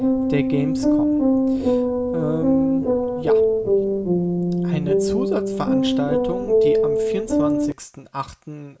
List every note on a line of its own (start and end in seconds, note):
0.00 0.81 C4
0.82 1.19 D4
1.19 1.60 C4
1.63 2.41 B3
2.41 2.82 C4
2.85 3.24 B3
3.24 3.65 A3
3.65 4.05 G3
4.05 4.86 F3
4.86 5.66 G3
5.66 6.06 C4
6.08 6.46 B3
6.46 7.28 A3
7.29 7.69 D4